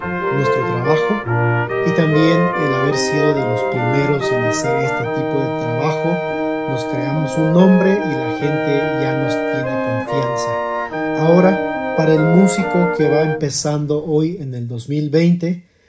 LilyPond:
<<
  \new Staff \with { instrumentName = "trumpet" } { \time 4/4 \tempo 4 = 143 c''2 d''4 ais'4 | dis''2 d''4 dis''4 | f''2 dis''4 f''4 | g''1~ |
g''2 gis''4 g''4~ | g''2. gis''4 | ais''2 g''2~ | g''4 f''2 g''4 | }
  \new Staff \with { instrumentName = "horn" } { \time 4/4 a'8 ais'8 c''8 a'8 ais'4 f'4 | ais'4 c''4 g'2 | c''4 f'4 g'4 ais'4~ | ais'1~ |
ais'4 c''2 ais'4 | dis''1 | d''2 ais'2 | c''2 ais'2 | }
  \new Staff \with { instrumentName = "trombone" } { \time 4/4 f'2. d'4 | g'4 f'2 dis'4~ | dis'4 d'4 dis'4. d'8 | dis'1~ |
dis'1 | ais'2. c''4 | f'2 dis'2~ | dis'2 d'4 ais4 | }
  \new Staff \with { instrumentName = "tuba" } { \time 4/4 f8 g8 a8 f8 ais4 ais,4 | g4 a4 b4 c'8 ais8 | gis8 g8 gis8 f8 g8 dis8 ais4 | dis2. dis'4~ |
dis'8 d'8 c'8 ais8 gis4 dis'4 | dis4 dis'4 d'4 c'4 | ais2 dis4 dis'8 d'8 | c'8 ais8 gis4 ais4 dis4 | }
>>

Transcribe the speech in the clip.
nuestro trabajo y también el haber sido de los primeros en hacer este tipo de trabajo nos creamos un nombre y la gente ya nos tiene confianza. Ahora, para el músico que va empezando hoy en el 2020,